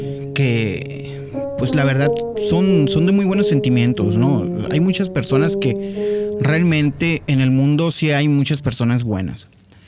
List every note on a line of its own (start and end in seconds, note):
0.00 1.32 C#3
1.33 1.66 C#4
1.66 1.99 C4
2.01 2.33 A#3
2.33 2.66 G#3
2.66 3.32 G3
3.32 3.97 G#3
3.97 4.63 F3
4.65 5.29 F#3
5.29 5.94 G3
5.94 6.60 G#3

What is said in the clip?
que, pues la verdad, son, son de muy buenos sentimientos, ¿no? Hay muchas personas que realmente en el mundo sí hay muchas personas buenas.